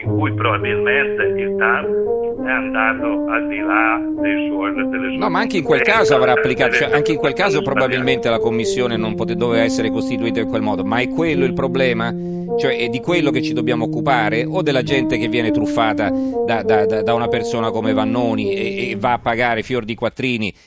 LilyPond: \new Staff \with { instrumentName = "tuba" } { \time 4/4 \tempo 4 = 101 gis,4 gis4 g4 gis8 ais8 | c'4 d'4 dis'4 d'4 | c'4. ais8 a4 ais8 a8 | ais8 g8 c'8 ais8 a8 g8 f4 |
c'2. f4~ | f4 ais4 dis2~ | dis4 dis'4 d'4 c'8 ais8 | a4 ais4 c'4 g4 | }